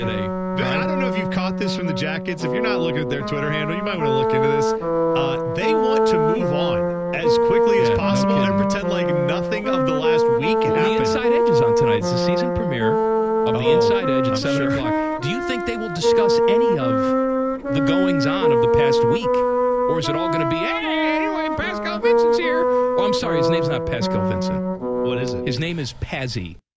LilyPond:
\new Staff \with { instrumentName = "bassoon" } { \time 4/4 \tempo 4 = 75 fis2. b,4 | gis4 a4 e4 a4 | f4 ais4 g4 f4 | c'8 ais8 a4 ais4 f4 |
a4 ais8 c'8 cis'8 dis'8 f'4 | ais4 c'4 cis'4 ais4 | b4 e'4 dis'4 gis8 ais8 | b4 e4 fis4 b,4 | }